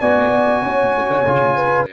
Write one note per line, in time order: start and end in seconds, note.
0.00 0.62 B3
0.00 1.25 F#4
0.00 0.62 D5
0.00 1.86 G#5
0.62 1.23 C#4
0.62 1.55 C#5
1.26 1.86 C#3
1.26 1.86 F4
1.55 1.86 B4